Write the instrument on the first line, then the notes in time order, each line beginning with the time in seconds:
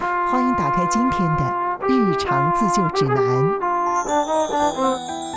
trombone
0.00 F4
1.81 G4
2.26 F4
2.93 G4
3.08 G#4
3.15 G4
3.60 F4
4.07 D4
4.26 D#4
4.51 D4
4.75 C4